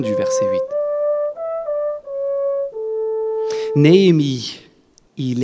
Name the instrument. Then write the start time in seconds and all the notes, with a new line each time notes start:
horn
0.00 C5
0.67 D5
1.35 E5
1.66 D5
2.03 C#5
2.72 A4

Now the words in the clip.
du verset 8. Néhémie, il